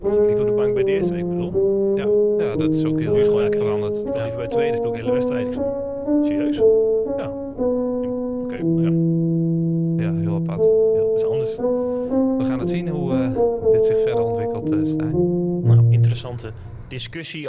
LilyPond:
\new Staff \with { instrumentName = "tuba" } { \time 4/4 \tempo 4 = 119 gis4. g8 f4 g4 | gis4 dis4 gis2 | cis'4 ais4 b4 cis'4 | d'4 a4 cis'4 b4~ |
b4 e2.~ | e4 a2 b4 | c'4 f4 c'8 ais8 a4 | ais4 dis4 f4 ais,4 | }